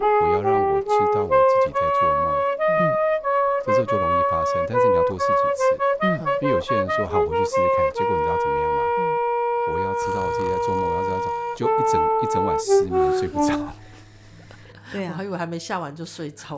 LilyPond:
\new Staff \with { instrumentName = "saxophone" } { \time 4/4 \tempo 4 = 140 gis'4 g'4 gis'4 c''4 | cis''2 dis''4. cis''8~ | cis''8 c''8 cis''2 b'4 | cis''4 c''8 cis''8 dis''8 cis''8 c''8 cis''8 |
dis''8 gis'8 ais'8 c''4 ais'4.~ | ais'1~ | ais'2. a'4~ | a'4. g'8 fis'4 d'4 | }